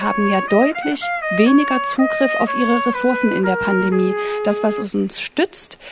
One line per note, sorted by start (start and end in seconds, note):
0.00 0.47 C#5
0.47 0.72 D#5
0.74 0.82 F5
0.82 0.94 F#5
1.00 1.22 F5
1.22 1.46 D#5
1.46 1.94 C#5
1.98 2.46 D#5
2.46 2.93 C#5
2.93 3.42 B4
3.43 3.91 A#4
3.91 4.89 G#4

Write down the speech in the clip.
haben ja deutlich weniger Zugriff auf ihre Ressourcen in der Pandemie. Das, was uns stützt